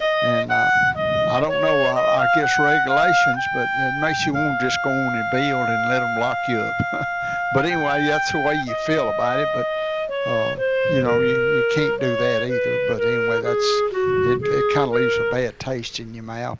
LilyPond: \new Staff \with { instrumentName = "clarinet" } { \time 4/4 \tempo 4 = 125 dis''4 fis''4 dis''4 cis''4 | dis''8 f''8 fis''4 f''4 g''4~ | g''4 f''2.~ | f''1 |
g''2 dis''2~ | dis''4 cis''4 c''4 ais'4~ | ais'4 cis''4 b'4 ais'4 | gis'4 fis'4 gis'4 ais'4 | }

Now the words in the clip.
and uh, I don't know I, I guess regulations, but it makes you want to just go on and build and let them lock you up. but anyway, that's the way you feel about it. But uh, you know you, you can't do that either. But anyway, that's it. It kind of leaves a bad taste in your mouth.